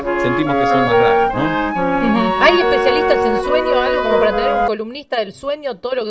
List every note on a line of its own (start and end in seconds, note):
0.00 0.43 C#3
0.00 0.46 F4
0.00 0.41 G#4
0.00 0.46 C#5
0.41 0.65 C#4
0.41 0.87 G#4
0.41 1.27 C#5
0.41 0.88 F5
0.69 0.87 C4
0.87 1.30 A#3
0.87 1.30 A#4
0.87 1.32 G5
1.28 1.74 G#3
1.28 1.74 D#4
1.28 1.71 C5
1.28 2.15 G#5
1.74 2.13 F3
1.74 2.15 C#4
1.74 3.42 C#5
2.13 2.35 F#3
2.13 4.28 F#4
2.13 2.57 A#5
2.37 2.58 G#3
2.57 3.43 A#3
2.57 3.42 F#5
3.42 4.06 B3
3.42 4.68 B4
3.42 4.30 D#5
4.08 4.28 A#3
4.28 4.68 G#3
4.28 4.68 G#4
4.28 4.68 F5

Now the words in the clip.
sentimos que son más raros, ¿no? ¿Hay especialistas en sueño, algo como para tener un columnista del sueño todo lo que